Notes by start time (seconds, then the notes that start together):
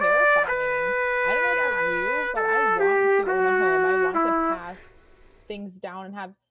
0.00 D5
0.48 B4
2.35 A4
2.79 G4
3.26 F#4
4.14 E4